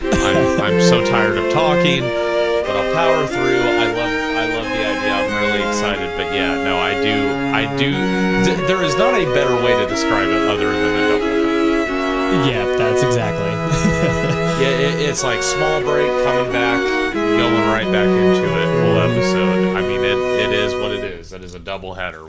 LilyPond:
<<
  \new Staff \with { instrumentName = "violin" } { \time 4/4 \tempo 4 = 91 c''2. d''4 | dis''4 f''4 g''4 gis''4 | fis''8 f''16 fis''16 f''2. | fis''4 cis''4 dis''4 e''4 |
fis''4 e''2 dis''4 | e''2. fis''4 | dis''4 fis''4 e''4 dis''4 | cis''2 dis''2 | }
  \new Staff \with { instrumentName = "violin" } { \time 4/4 g'4 a'8 ais'8 c''4 ais'4 | c''4 ais'2 c''4~ | c''4 gis'2. | ais'4 cis''4 b'4 ais'8 gis'8~ |
gis'2 fis'4 b'4~ | b'2. cis''4 | b'4 fis'4 gis'8 ais'8 b'4~ | b'4 ais'4 b'2 | }
  \new Staff \with { instrumentName = "viola" } { \time 4/4 e'4 f'2. | g'4 f'4 dis'2~ | dis'4 cis'2.~ | cis'4 fis'2 e'4 |
dis'4 e'4 cis'4 fis'4 | gis'2. fis'4~ | fis'4 cis'8 dis'8 e'4 fis'4 | gis'4 fis'2. | }
  \new Staff \with { instrumentName = "cello" } { \time 4/4 c'4 f8 g8 a8 f8 ais4 | c'4 d'4 dis'4 c'4 | gis4 cis'2 cis4 | fis4 ais4 b4 cis'4 |
c'4 cis'4 ais4 b4 | e2. ais4 | b4 ais4 gis4 fis4 | e4 fis4 b,2 | }
>>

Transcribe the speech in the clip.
I'm I'm so tired of talking. But I'll power through. I love I love the idea. I'm really excited. But yeah, no, I do I do. Th- there is not a better way to describe it other than a doubleheader. Yeah, that's exactly. Yeah, it, it's like small break, coming back, going right back into it, full Mm-hmm. episode. I mean, it it is what it is. It is a double header.